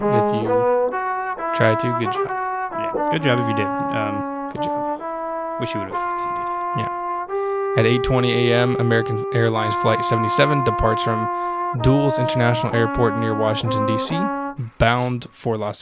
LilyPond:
\new Staff \with { instrumentName = "trombone" } { \time 4/4 \tempo 4 = 132 gis4 b4 fis'4 e'4~ | e'8 fis'16 g'16 fis'4 e'8 d'8 cis'4~ | cis'2 d'4 e'4~ | e'4 f'2. |
g'1~ | g'4 f'2.~ | f'2 dis'2 | cis'2 c'4 cis'4 | }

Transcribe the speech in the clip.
if you try to, good job. Yeah, good job if you did. Um, Good job. wish you would have succeeded. Yeah. At 8:20 a.m., American Airlines Flight 77 departs from Dulles International Airport near Washington D.C., bound for Los